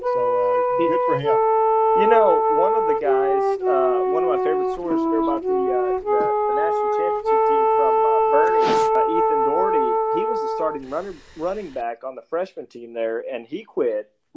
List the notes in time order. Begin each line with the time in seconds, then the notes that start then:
0.00 B4
1.21 A4
3.01 G4
3.57 F#4
4.82 E4
5.40 F#4
6.02 G#4
7.22 A4